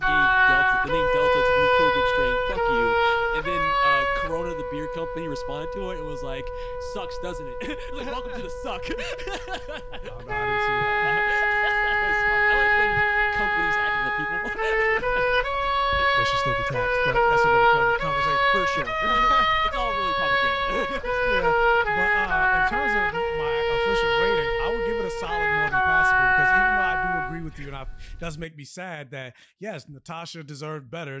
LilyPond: \new Staff \with { instrumentName = "oboe" } { \time 4/4 \tempo 4 = 70 fis'4 b'2 ais'4 | cis''4 b'2.~ | b'1 | gis'1~ |
gis'4 a'8 b'8 cis''4. b'8 | ais'4 cis''4 dis''4 cis''4~ | cis''8 b'8 ais'8 gis'8 fis'8 gis'8 ais'4~ | ais'4. gis'8 fis'2 | }